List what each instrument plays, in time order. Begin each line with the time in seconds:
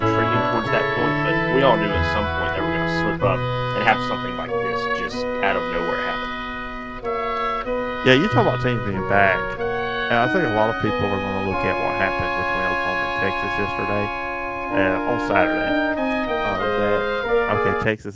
0.00 tuba A2, trombone C#4, oboe E4 C#5
0.31 tuba B2, trombone D4
0.64 tuba C#3, trombone E4, oboe A4
0.97 tuba D3
1.26 tuba E3, oboe B4
1.87 tuba E2, oboe G#4
2.23 oboe F#4
2.56 tuba E3, oboe G#4
3.17 tuba B2, trombone F#4, oboe B4 D#5
3.84 tuba B3
4.47 tuba A#3, oboe C#5
5.09 tuba B3, oboe B4 D#5
7.02 tuba A#3, oboe C#5 E5
7.64 tuba B3, oboe B4 D#5
8.31 tuba B2
8.92 tuba F#3, oboe A#4 C#5
9.56 tuba A#3, oboe C#5 F#5
10.20 tuba D#4, oboe D#5
10.53 tuba C#4
10.86 tuba B3, oboe G#5
11.49 tuba C#4, trombone F4, oboe C#5
14.69 tuba D4, oboe A#4
15.30 tuba D#4, trombone D#4, oboe G5
15.65 tuba D4
15.95 tuba C4, oboe D#5 G#5
16.27 tuba A#3, oboe G5
16.58 tuba G#3, trombone C5, oboe F5
17.23 tuba A#3, trombone A#4, oboe D5
17.53 trombone G#4